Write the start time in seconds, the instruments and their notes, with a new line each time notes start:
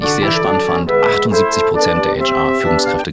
0.00 tuba D3, trombone F#4, horn A4, trumpet D5
0.20 tuba E3, trombone E4, horn G4
0.33 horn A4
0.41 tuba F#3, trombone D4
0.65 trombone C#4
0.86 tuba G#3, trombone B3, horn B4, trumpet E5
1.30 tuba A3, trombone E4, horn A4, trumpet C5
1.74 tuba B3, trombone D4, trumpet D5
1.95 horn G4
2.17 tuba C4, trombone C4, trumpet E5
2.63 tuba B3, trombone D4
2.84 trumpet F5
2.98 trumpet G5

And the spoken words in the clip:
ich sehr spannend fand. 78 Prozent der HR-Führungskräfte